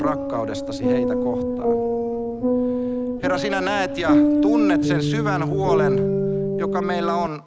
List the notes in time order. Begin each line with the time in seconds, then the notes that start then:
0.00 C#4
0.82 B3
1.61 A#3
2.41 B3
3.23 C#4
4.05 D4
4.82 D3
5.66 G3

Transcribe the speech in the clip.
rakkaudestasi heitä kohtaan. Herra, sinä näet ja tunnet sen syvän huolen, joka meillä on